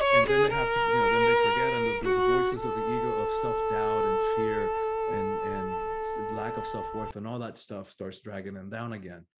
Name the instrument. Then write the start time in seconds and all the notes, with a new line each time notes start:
violin
0.00 C#5
0.27 G#4
0.49 A#4
2.04 F#4
2.55 A4